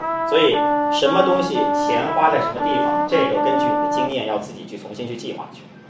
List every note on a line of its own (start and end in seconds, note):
0.00 0.51 E4
0.53 1.02 D4
1.02 1.53 C#4
1.53 2.04 D4
2.04 2.55 E4
2.59 3.10 D4
3.10 3.34 C#4
3.34 4.10 D4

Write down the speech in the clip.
所以什么东西钱花在什么地方，这个根据你的经验要自己去重新去计划去，